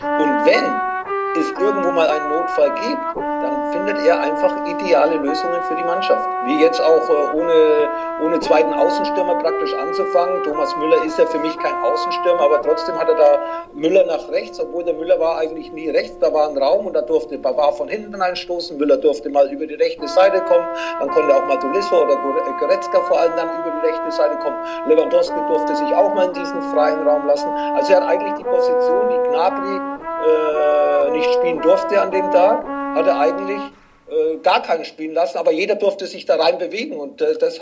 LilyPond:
\new Staff \with { instrumentName = "trombone" } { \time 4/4 \tempo 4 = 57 d'8 fis'8 g'8 cis'8 fis'8 e'8 d'4~ | d'4 fis'2 e'4 | d'4 g'4 f'8 e'8 f'4 | e'4 f'2.~ |
f'2. e'4 | f'2 e'2 | d'4 cis'4 d'4 b4 | cis'8 e'8 fis'8 b8 e'8 d'8 cis'4 | }